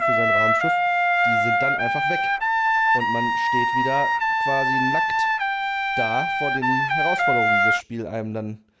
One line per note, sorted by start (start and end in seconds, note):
0.00 0.60 E5
0.60 1.78 F5
1.78 2.38 G5
2.40 2.99 A5
2.99 4.19 A#5
4.20 5.39 A5
5.39 6.59 G5
6.61 6.89 A5
6.89 7.18 G5
7.18 7.78 F5